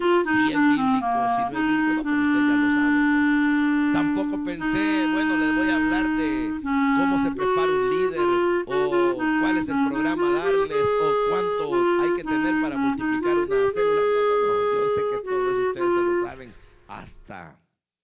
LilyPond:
\new Staff \with { instrumentName = "clarinet" } { \time 4/4 \tempo 4 = 118 f'8 dis'8 d'8 c'8 ais4 dis'4 | d'1~ | d'4 dis'2.~ | dis'4 cis'4. fis'4. |
f'4 fis'8 f'8 dis'4 cis'8 dis'8 | f'8 g'8 gis'2 f'4 | dis'4 cis'8 dis'8 f'8 g'8 gis'4~ | gis'2 fis'4 f'4 | }